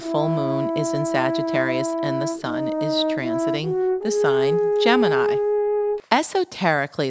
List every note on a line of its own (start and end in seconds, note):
0.00 2.40 E4
2.43 3.19 D#4
3.19 3.59 E4
3.63 4.00 F#4
4.00 6.00 G#4